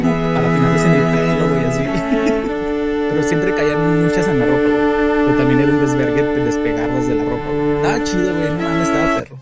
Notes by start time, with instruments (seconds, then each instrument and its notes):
0.00 cello E3, viola B3, violin G#4 E5
1.84 cello A3, viola C#4, violin A4
2.46 cello D4, viola D4, violin F#5
7.37 cello D3
7.97 cello D4
8.58 cello C#4, viola E4, violin E5